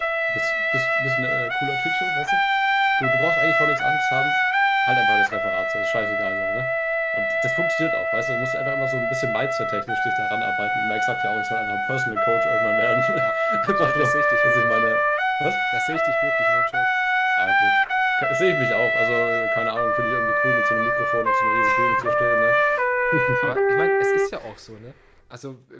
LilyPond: \new Staff \with { instrumentName = "trumpet" } { \time 4/4 \tempo 4 = 79 e''2 fis''4 g''4 | e''4 fis''4 g''4 e''4~ | e''1~ | e''4 fis''2. |
e''2 d''2 | fis''4 e''4 fis''4 g''8 fis''8 | e''2 d''2 | c''4 d''4 b'4 g'4 | }